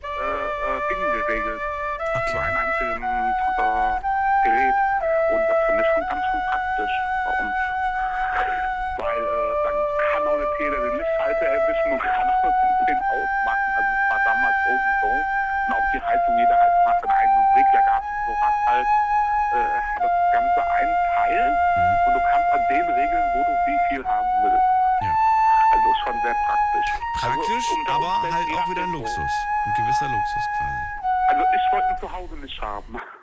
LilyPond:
\new Staff \with { instrumentName = "flute" } { \time 4/4 \tempo 4 = 60 d''2 e''4 fis''4 | g''4 e''4 fis''2~ | fis''4 d''2 e''4 | fis''4 g''2. |
f''4 g''4 gis''2 | f''1 | fis''4 a''4 gis''4 ais''4~ | ais''4 gis''2 fis''4 | }